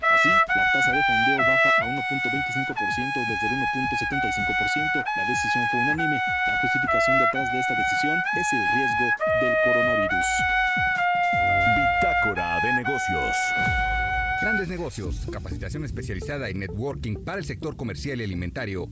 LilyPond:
\new Staff \with { instrumentName = "trumpet" } { \time 4/4 \tempo 4 = 131 e''4 fis''4 g''4 e''4 | fis''2 gis''2~ | gis''4 fis''2 gis''4~ | gis''4 fis''2 e''4 |
fis''2 gis''2 | dis''2 fis''2 | f''2. gis''4 | fis''1 | }